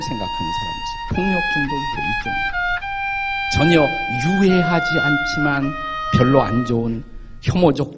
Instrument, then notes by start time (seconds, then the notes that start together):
oboe
0.00 A#5
1.14 G#5
1.68 A#5
1.95 G#5
2.24 G5
2.52 F5
2.81 G5
4.48 F5
5.61 D#5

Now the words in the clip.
생각하는 사람이 있어요. 폭력 중독이죠, 일종의. 전혀 유해하지 않지만 별로 안 좋은 혐오적